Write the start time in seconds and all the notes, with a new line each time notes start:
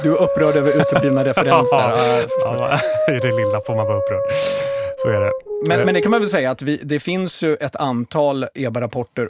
0.00 C#5
1.37 B4
1.84 A#4
2.27 C5
2.50 C#5
2.74 D#5
3.17 C5
3.62 C#5
4.97 C5
5.46 G#4